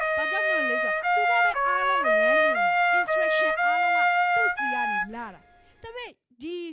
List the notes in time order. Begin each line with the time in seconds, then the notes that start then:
0.00 D#5
1.03 F5
1.54 C#5
2.03 D#5
2.54 F5
3.07 D#5
3.56 F5
4.56 G#5